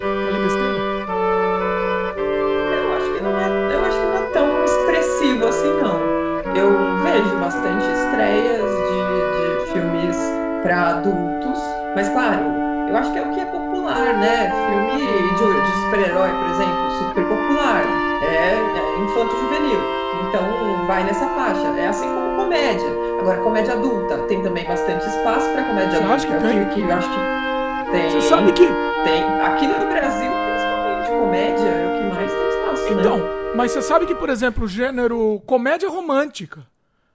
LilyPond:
<<
  \new Staff \with { instrumentName = "flute" } { \time 4/4 \tempo 4 = 56 d''2. e''4 | d''8 cis''8 d''4 cis''4 b'4 | d''4 e''4 fis''2~ | fis''4 g''4 ais''4 a''4 |
ais''2. a''4~ | a''4 ais''2 g''4~ | g''4 gis''2 g''4 | f''2 dis''2 | }
  \new Staff \with { instrumentName = "oboe" } { \time 4/4 b'4 a'8 b'8 c''4 b'4~ | b'2 ais'4 fis'4 | b'4. a'2~ a'8~ | a'4 ais'8 c''8 d''4 dis''4 |
d''4. c''2~ c''8 | d''2. ais'4~ | ais'4 c''4 ais'2 | c''4 ais'2. | }
  \new Staff \with { instrumentName = "clarinet" } { \time 4/4 g'4 a'4 g'8 fis'8 g'4 | fis'4 g'8 e'8 cis'8 d'16 cis'16 d'4 | fis'4 e'4 d'2~ | d'2 g'2 |
f'4 g'2 f'4~ | f'2. dis'4~ | dis'2 f'4 dis'4~ | dis'4 d'4 g'2 | }
  \new Staff \with { instrumentName = "bassoon" } { \time 4/4 g4 fis4 d4 g8 a8 | b4 e4 fis4 b,4 | b4 cis'4 d'2~ | d'4 ais8 a8 g4 c'4 |
d'4 dis'4 e'4 f'8 e'8 | d'8 c'8 ais2 dis4 | dis'8 d'8 c'4 d'4 dis'4 | gis4 ais4 dis2 | }
>>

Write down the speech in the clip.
Falei besteira? Eu acho que não é, eu acho que não é tão expressivo assim, não. Eu vejo bastante estreias de, de filmes para adultos, mas claro, eu acho que é o que é popular, né? Filme de, de super-herói, por exemplo, super popular, então. é, é infanto-juvenil. Então, vai nessa faixa. É assim como comédia. Agora, comédia adulta tem também bastante espaço para comédia Você adulta. Acha que, tem? Que, acho que tem. Você sabe que. Tem. Aqui no Brasil, principalmente, comédia é o que mais tem espaço, então, né? Então, mas você sabe que, por exemplo, o gênero comédia romântica